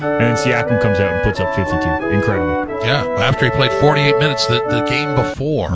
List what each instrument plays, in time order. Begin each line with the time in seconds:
0.00 tuba D4, trombone A4, horn D5, trumpet F#5
0.35 tuba C#4
0.64 tuba B3, trombone B4, trumpet G#5
1.33 tuba C#4, trombone E4, horn C#5, trumpet A5
1.64 tuba D#4, trombone F#4
2.00 tuba E4, trombone G#4, horn B4, trumpet G#5
2.32 tuba D4, trombone F#4, trumpet F#5
2.66 tuba C#4, trombone E4, horn A4, trumpet E5
2.97 tuba B3, horn B4
3.31 tuba A3, trombone A4, horn C#5
3.68 tuba G3
4.02 tuba A3
4.63 tuba D4, horn D5, trumpet F#5
5.02 horn C#5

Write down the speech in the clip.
And then Siakam comes out and puts up 52. Incredible. Yeah, after he played 48 minutes the, the game before.